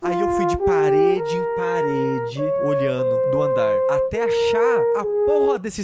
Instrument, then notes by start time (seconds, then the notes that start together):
horn
0.02 F4
0.59 G4
1.16 A#4
2.36 C#5
2.95 C5
4.13 A#4
5.00 G#4